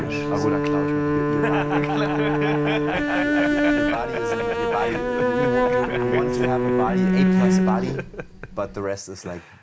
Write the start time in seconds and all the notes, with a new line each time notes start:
0.00 D3
2.96 D4
3.94 A#3
4.93 B3
5.87 B2
6.87 F#3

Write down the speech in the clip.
Englisch. Ah gut, dann klaue ich mir den. Your, your body, your, your, body is in your body. You, you, you want to have a body, A plus body, but the rest is like